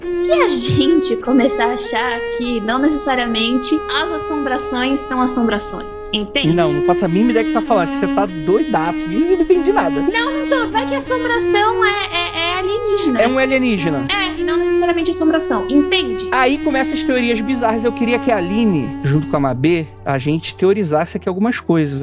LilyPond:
\new Staff \with { instrumentName = "viola" } { \time 4/4 \tempo 4 = 98 f'4 fis'4 gis'4 ais'4 | gis'1~ | gis'2~ gis'8 f'4 dis'8~ | dis'8 cis'4 dis'2 cis'8~ |
cis'8 dis'4 cis'8 dis'8 f'8 fis'8 gis'8~ | gis'2~ gis'8 cis'8 dis'8 f'8~ | f'8 fis'2~ fis'8 dis'4 | cis'1 | }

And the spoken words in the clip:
Se a gente começar a achar que não necessariamente as assombrações são assombrações, entende? Não, não faço a mínima ideia que você tá falando. Acho que você tá doidaço. Eu não entendi nada. Não tô. Vai que assombração é, é, é alienígena. É um alienígena. É, e não necessariamente assombração, entende? Aí começam as teorias bizarras. Eu queria que a Aline, junto com a Mabê, a gente teorizasse aqui algumas coisas